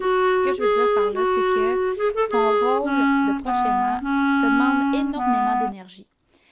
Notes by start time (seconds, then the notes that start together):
0.00 F#4
0.57 G#4
1.12 F#4
1.96 G#4
2.14 A4
2.29 G#4
2.82 C#4
3.44 B3
4.01 C#4
5.15 B3